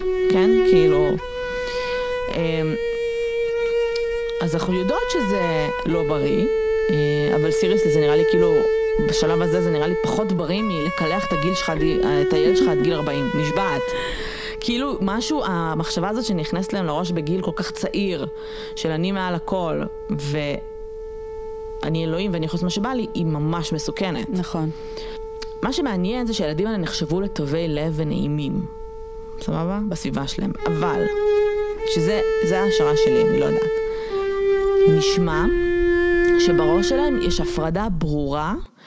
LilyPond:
\new Staff \with { instrumentName = "viola" } { \time 4/4 \tempo 4 = 51 fis'4 b'4 ais'2 | b'4 a'2.~ | a'4 cis''4 fis'4 b'4 | a'1~ |
a'1~ | a'1~ | a'2 gis'4 a'4~ | a'4 g'4 f'2 | }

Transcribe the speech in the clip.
כן? כאילו... אמ, אז אנחנו יודעות שזה לא בריא, אה, אבל סיריוסלי זה נראה לי כאילו בשלב הזה זה נראה לי פחות בריא מלקלח את הגיל שלך, את הילד שלך עד גיל 40, נשבעת. כאילו משהו, המחשבה הזאת שנכנסת להם לראש בגיל כל כך צעיר, של אני מעל הכל, ואני אלוהים ואני יכול לעשות מה שבא לי, היא ממש מסוכנת. נכון. מה שמעניין זה שהילדים האלה נחשבו לטובי לב ונעימים, סבבה? בסביבה שלהם. אבל, שזה ההשערה שלי, אני לא יודעת. נשמע שבראש שלהם יש הפרדה ברורה